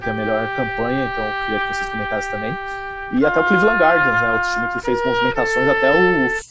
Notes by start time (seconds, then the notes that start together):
0.01 G4
3.20 F4
4.83 A#4
5.34 A4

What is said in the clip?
Tem a melhor campanha, então eu queria que vocês comentassem também. E até o Cleveland Guardians, né? Outro time que fez movimentações até o